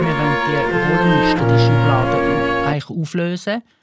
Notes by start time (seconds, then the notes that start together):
0.00 A#3 F4 A#4 C#5
0.69 F3 A4 C5
1.03 D#4
1.37 A#2 C#4 F4 A#4
2.06 A#3 C#5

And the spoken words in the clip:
Wir wollen die Rollenmuster, die Schubladen eigentlich auflösen